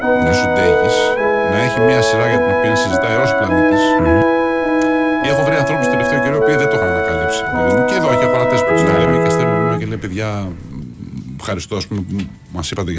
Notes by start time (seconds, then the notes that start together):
0.00 B3 D#4 B4 F#5
0.60 A3
1.16 G#3 E4 G#5
1.73 A3 C#5
2.30 B3 B4
2.89 C#4 C#5 F#5
3.47 D#4 B4 G#5
3.71 A5
4.04 E4 G#5
4.61 D#4
5.20 C#4 C#5
5.79 B3
6.35 A3 F#5
7.49 B3 D#4 B4
8.06 E5
8.66 E3 G#4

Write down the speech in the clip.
Ναι. ο Σουντέγη να έχει μια σειρά για την οποία συζητάει ω πλανητη Έχω βρει ανθρώπους το τελευταίο καιρό οι οποίοι δεν το είχαν ανακαλύψει, ρε παιδί μου. Και εδώ και ακροατέ που τους Ναι, το ναι. λέμε και στέλνουν μήνυμα και λέει: Παιδιά, μ, ευχαριστώ, ας πούμε, που μας είπατε γι'